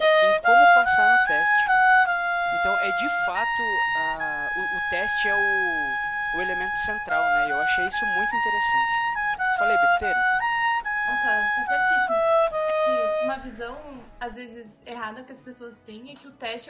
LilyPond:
\new Staff \with { instrumentName = "clarinet" } { \time 4/4 \tempo 4 = 144 dis''4 f''4 fis''4 gis''4 | fis''4 f''2. | ais''2 gis''2~ | gis''1~ |
gis''4 f''4 fis''4 gis''4 | ais''2 gis''8 fis''8 f''4 | fis''4 ais''4 gis''2 | fis''4 e''4 dis''2 | }